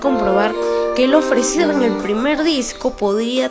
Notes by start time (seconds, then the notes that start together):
0.00 A3 F4 C5 F5
0.51 A#3 A#4 D5
1.01 C4 D#4 G4 C5
1.56 G3 D4 A#4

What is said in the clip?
comprobar que lo ofrecido en el primer disco podría